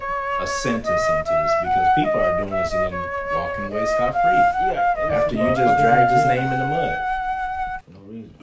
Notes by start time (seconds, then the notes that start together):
0.00 C#5
0.83 D#5
1.24 E5
1.63 F#5
2.03 D#5
2.50 E5
2.69 D#5
2.90 C#5
3.71 D#5
4.12 F5
4.51 F#5
4.75 F5
4.95 D#5
5.10 D5
5.35 D#5
5.55 F5
6.35 F#5